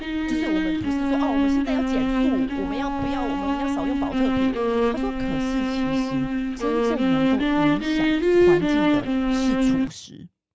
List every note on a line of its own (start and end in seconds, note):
0.00 0.82 D#4
0.83 1.65 C#4
1.65 2.47 C4
2.49 4.11 C#4
4.11 4.52 C4
4.54 4.94 A#3
4.94 6.59 C4
6.60 6.97 A#3
6.97 7.38 C4
7.39 7.80 D4
7.80 8.21 D#4
8.21 8.60 F4
8.60 9.01 D4
9.04 9.87 C4